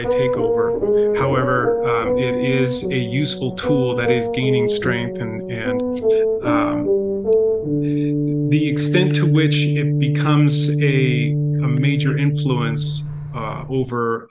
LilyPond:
\new Staff \with { instrumentName = "tuba" } { \time 4/4 \tempo 4 = 149 b4 ais4 gis4 cis'16 b16 cis'8 | ais4 b2 fis4~ | fis4 b4 ais4 gis4 | fis2 b4 a4 |
d'4 g4 a4 d4~ | d1~ | d1~ | d1 | }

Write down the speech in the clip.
a takeover however um, it is a useful tool that is gaining strength and and um, the extent to which it becomes a a major influence uh, over